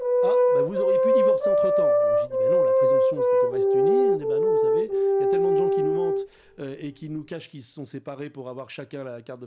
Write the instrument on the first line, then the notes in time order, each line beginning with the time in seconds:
horn
0.00 B4
0.73 C5
1.40 D5
2.30 C5
3.16 B4
3.50 G4
4.21 A4
4.88 G4